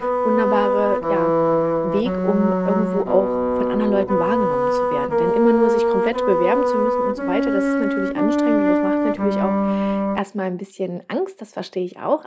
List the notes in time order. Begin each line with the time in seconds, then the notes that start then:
0.00 B3
1.00 E3
2.04 F#3
3.04 B2
4.07 B3
5.09 A#3
6.12 B3
7.16 C#4
8.14 D4
9.17 G3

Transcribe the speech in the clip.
wunderbare ja, Weg, um irgendwo auch von anderen Leuten wahrgenommen zu werden. Denn immer nur sich komplett bewerben zu müssen und so weiter, das ist natürlich anstrengend und das macht natürlich auch erstmal ein bisschen Angst, das verstehe ich auch.